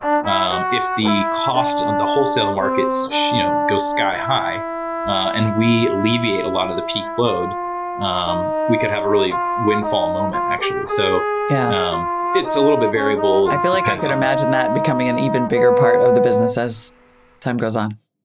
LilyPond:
\new Staff \with { instrumentName = "trombone" } { \time 4/4 \tempo 4 = 116 d'8 e'8 fis'4 e'4 d'4~ | d'4 c'4 d'2 | e'1~ | e'2 f'2 |
dis'2 f'4 dis'4 | f'8 g'8 gis'2 f'4 | dis'4 cis'8 dis'8 f'4 dis'4~ | dis'2 b2 | }